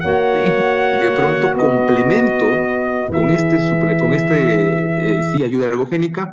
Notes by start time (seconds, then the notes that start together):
0.00 A#3 F#4 C#5 F#5
1.54 B3 B4 D#5
3.08 E3 G#4 E5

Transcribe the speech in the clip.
sí. de pronto complemento con este, con este eh, sí, ayuda ergogénica.